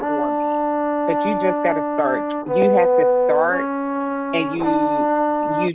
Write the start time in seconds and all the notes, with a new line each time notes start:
0.00 D4
2.45 B3
3.49 C#4
4.63 D4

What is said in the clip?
for me. But you just got to start. You have to start and you, you